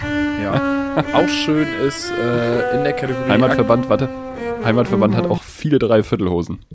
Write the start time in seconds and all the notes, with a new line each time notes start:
0.01 D4
0.52 C#4
1.04 D4
1.55 E4
2.01 F4
2.55 B3
3.08 C4
4.37 A#3
4.60 G#3
4.86 G3
5.12 F3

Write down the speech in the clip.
Ja. Auch schön ist äh, in der Kategorie. Heimatverband, warte. Heimatverband hat auch viele Dreiviertelhosen.